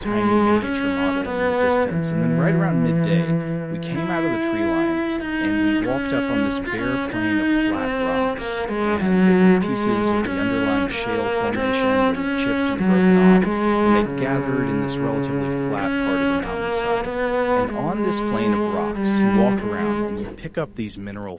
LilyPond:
\new Staff \with { instrumentName = "cello" } { \time 4/4 \tempo 4 = 95 gis4 cis'4 b4 e4~ | e2~ e16 e'4.~ e'16~ | e'16 dis'4 cis'4~ cis'16 f'16 cis'8 dis'8.~ | dis'16 c'4 ais8 gis8 fis4 gis8.~ |
gis16 cis'4 ais4 c'4 cis'8.~ | cis'16 fis4 gis4 cis4.~ cis16~ | cis4 cis'4 ais4 b4 | gis2 g4 gis4 | }